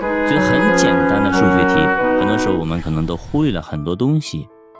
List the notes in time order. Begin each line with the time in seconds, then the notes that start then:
0.00 G#3 D#4 G#4 B4
0.35 F#3
0.64 F3 C#4
1.29 F#3 F#4 A#4
1.95 B2 D#4 B4